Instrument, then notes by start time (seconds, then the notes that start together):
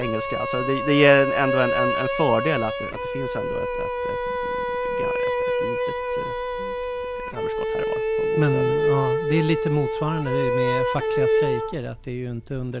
violin
0.00 C#5
2.94 B4
7.34 A4
10.24 B4
10.99 A4